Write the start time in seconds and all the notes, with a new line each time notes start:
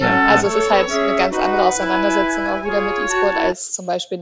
0.00 F#3 C#4 A4 F#5
0.22 G#3
0.42 A3 A4 C#5
0.67 B3
0.86 C#4 G#4 E5
1.28 D#4 F#4 B4 F#5
1.76 E4 G#5
2.64 F4 G#4 C#5
3.06 F#4 A5
3.30 E4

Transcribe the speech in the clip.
Ja, ja, also ja. es ist halt eine ganz andere Auseinandersetzung auch wieder mit E-Sport als zum Beispiel in